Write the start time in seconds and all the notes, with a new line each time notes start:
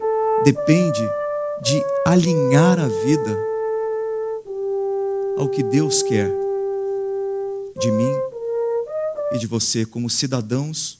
0.00 A4
0.55 D5
1.62 C#5
2.23 B4
2.77 A4
4.45 G4
7.76 C5
8.32 A#4
8.87 D#5
9.15 D5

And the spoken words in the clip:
depende de alinhar a vida ao que Deus quer de mim e de você como cidadãos